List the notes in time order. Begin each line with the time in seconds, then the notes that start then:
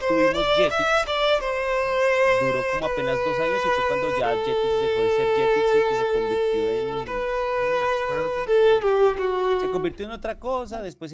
0.00 C5
0.34 D5
0.70 E5
1.06 D5
1.40 C5
2.81 B4
4.23 A4
7.07 B4
8.46 A4
8.81 G4
9.18 F#4